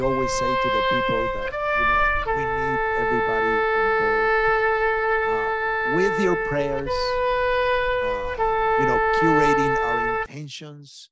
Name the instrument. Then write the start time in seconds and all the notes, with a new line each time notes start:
oboe
0.00 C5
1.51 D5
2.25 A4
6.86 B4
8.38 A4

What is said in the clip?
always say to the people that, you know, we need everybody on board. Uh, with your prayers, uh, you know, curating our intentions